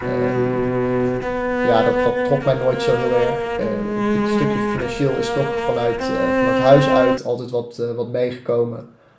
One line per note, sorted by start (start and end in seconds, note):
0.01 1.21 B2
1.22 2.41 B3
2.41 3.59 A#3
3.59 4.79 G#3
4.80 5.99 A#3
5.99 7.18 C4